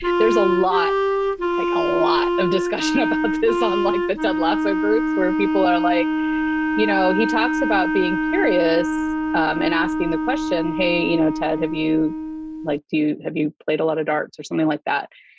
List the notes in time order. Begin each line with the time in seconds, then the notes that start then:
0.02 F4
0.69 G4
1.38 F4
2.76 D#4
3.44 F4
4.13 D#4